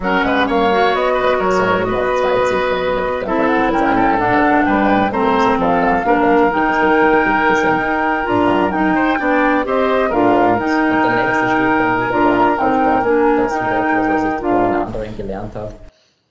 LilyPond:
<<
  \new Staff \with { instrumentName = "flute" } { \time 4/4 \tempo 4 = 129 fis''4 f''4 dis''4 cis''4 | dis''2. e''8 fis''8 | g''4 fis''4 g''4 ais''4 | f''2 g''2~ |
g''4.~ g''16 ais''4 g''4~ g''16~ | g''8. dis''4 f''4 g''4~ g''16~ | g''4.~ g''16 gis''16 ais''4 g''4 | gis''4 g''2 f''4 | }
  \new Staff \with { instrumentName = "oboe" } { \time 4/4 ais'8 b'8 cis''4. b'8 ais'4 | b'2. a'4 | ais'8 a'4. b'4 c''4 | a'4 ais'2.~ |
ais'2.~ ais'16 c''8 d''16~ | d''8. c''4 ais'2~ ais'16~ | ais'1~ | ais'1 | }
  \new Staff \with { instrumentName = "clarinet" } { \time 4/4 cis'4. fis'2~ fis'8~ | fis'2. e'4~ | e'4 d'2 c'4~ | c'4 d'4 dis'2~ |
dis'4.~ dis'16 f'4 dis'4 d'16~ | d'8. g'4 f'4 dis'4~ dis'16~ | dis'2 f'4 dis'4 | d'4 dis'2 f'4 | }
  \new Staff \with { instrumentName = "bassoon" } { \time 4/4 fis8 gis8 ais4 b4 fis4 | b2. c'4 | cis'4 d'4 g4 a4 | f4 ais4 dis2~ |
dis8. dis'4 d'4 dis'4 b16~ | b8. c'4 d'4 dis'4~ dis'16~ | dis'2 d'4 c'4 | ais4 dis'2 d'4 | }
>>